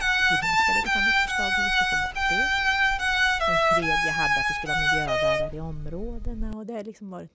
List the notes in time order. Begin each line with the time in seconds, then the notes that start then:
0.00 F#5
0.42 A5
0.85 G5
1.27 F#5
2.15 G5
2.98 F#5
3.39 E5
3.81 G#5
4.65 F#5
5.07 D#5